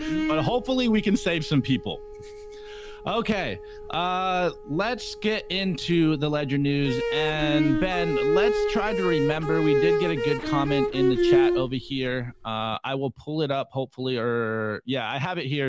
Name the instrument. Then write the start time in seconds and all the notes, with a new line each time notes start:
viola
0.00 D#4
0.47 G#4
6.84 A#4
7.36 D#4
7.90 G#4
8.86 A#4
9.42 G#4
10.16 A#4
10.43 D#4
10.65 G#4
10.93 F#4
11.15 F4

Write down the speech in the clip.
Mm. But hopefully we can save some people. Okay, uh, let's get into the ledger news. And Ben, let's try to remember. We did get a good comment in the chat over here. Uh, I will pull it up, hopefully, or yeah, I have it here.